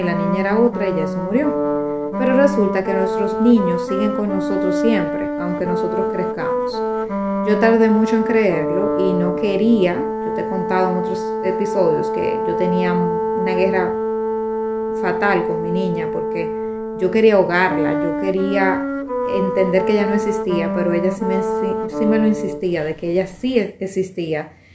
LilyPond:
\new Staff \with { instrumentName = "bassoon" } { \time 4/4 \tempo 4 = 85 g4 fis4 d4 g4 | a4 b8 c'8 d'2 | a4 b8 a8 g4 a4 | d2 a2~ |
a1~ | a1~ | a4 d'4 cis'4 b4 | a4 g4 a4 d4 | }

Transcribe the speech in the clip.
y la niña era otra y ya eso murió. Pero resulta que nuestros niños siguen con nosotros siempre, aunque nosotros crezcamos. Yo tardé mucho en creerlo y no quería, yo te he contado en otros episodios que yo tenía una guerra fatal con mi niña porque yo quería ahogarla, yo quería entender que ella no existía, pero ella sí me, sí, me lo insistía, de que ella sí existía